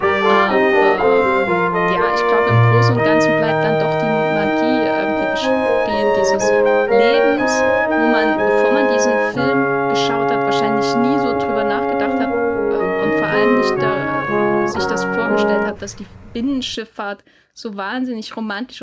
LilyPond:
<<
  \new Staff \with { instrumentName = "trumpet" } { \time 4/4 \tempo 4 = 122 d''4 dis''4 f''4. dis''8 | d''2 dis''4 g''4~ | g''2. gis''4 | ais''4 gis''8 g''8 f''8 g''8 gis''4 |
g''4 gis''2 f''4~ | f''1~ | f''2 dis''2 | cis''2 ais'2 | }
  \new Staff \with { instrumentName = "horn" } { \time 4/4 ais'8 a'8 g'4 c''4 ais'8 a'8 | ais'1~ | ais'2. c''4 | cis''4 c''4 cis''4 c''4 |
ais'4 c''2 gis'4~ | gis'1~ | gis'4 ais'2 gis'8 fis'8~ | fis'8 dis'8 f'4 cis'2 | }
  \new Staff \with { instrumentName = "trombone" } { \time 4/4 g'8 f'8 dis'8 d'8 c'4 f'4~ | f'2 dis'2~ | dis'1~ | dis'2 ais'4 dis'4~ |
dis'2. cis'4~ | cis'1~ | cis'2. c'4 | cis'4 gis4 fis4 gis4 | }
  \new Staff \with { instrumentName = "tuba" } { \time 4/4 g4 c'8 ais8 a8 g8 f4 | ais4 ais,4 dis2~ | dis4 dis'4. cis'8 c'8 ais8 | gis8 g8 gis4 ais4 c'8 cis'8 |
dis'4 gis2 cis4~ | cis2. cis'4~ | cis'8 c'8 ais8 gis8 fis8 dis8 gis4 | cis2 fis2 | }
>>